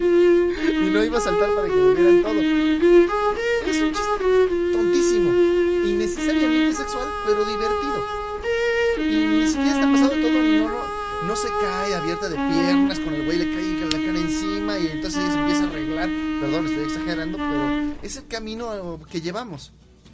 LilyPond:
\new Staff \with { instrumentName = "viola" } { \time 4/4 \tempo 4 = 107 f'4 dis'4 gis'4 fis'8 f'8 | dis'4 f'8 gis'8 ais'8 dis'8 gis'8 fis'8 | f'2. dis'4 | gis'2. ais'4 |
dis'4 cis'4 dis'4 gis'4~ | gis'2 cis'4 dis'4~ | dis'2. d'4 | dis'2. d'4 | }